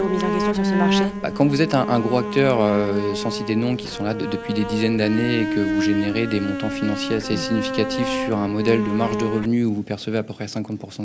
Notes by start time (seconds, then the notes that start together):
0.00 G#3
0.55 G3
1.07 G#3
3.90 A#3
4.98 D#4
6.09 C#4
7.22 C4
8.32 G#3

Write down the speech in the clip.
remise en question sur ce marché bah, Quand vous êtes un, gros acteur, sans citer de nom, qui sont là depuis des dizaines d'années et que vous générez des montants financiers assez mmh. significatifs sur un modèle de marge de revenus où vous percevez à peu près 50%